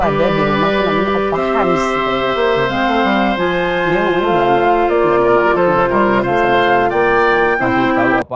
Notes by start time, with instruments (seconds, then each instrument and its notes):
0.00 bassoon G3, clarinet G4, oboe B4, flute D5
1.33 bassoon C4, oboe C5, flute E5
2.35 bassoon A#3
2.69 bassoon G#3, clarinet C4, flute F5
2.87 bassoon A3
3.03 bassoon G3
3.37 bassoon F3, clarinet F4, flute G#5
4.20 bassoon A3, flute F5
4.88 bassoon A#3, flute D5
5.21 oboe A#4
5.55 bassoon F3, oboe A4, flute C5
5.90 bassoon G3, oboe A#4
6.22 bassoon A3, oboe C5, flute F5
6.89 bassoon A#3, oboe D5, flute G5
7.58 bassoon C4, clarinet E4, oboe C5
7.95 oboe G4